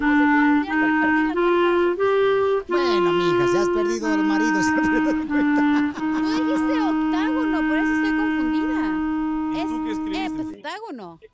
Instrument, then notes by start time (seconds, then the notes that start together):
clarinet
0.00 D4
0.67 D#4
1.32 F4
1.96 G4
2.68 F4
3.99 D#4
5.26 D4
5.96 D#4